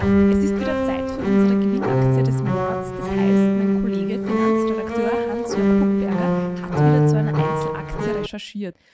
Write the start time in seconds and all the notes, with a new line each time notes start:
0.00 G3
0.59 C4
1.22 G3
1.85 C3
2.47 F#3
3.06 G3
4.29 A3
4.89 A#3
5.53 G3
6.13 F3
6.74 D3
7.36 D#3
7.99 G#3